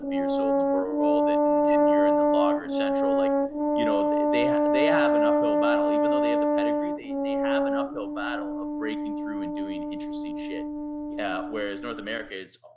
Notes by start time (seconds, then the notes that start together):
0.00 C#4
0.86 D4
2.62 C#4
3.49 D4
7.02 C#4
7.90 D4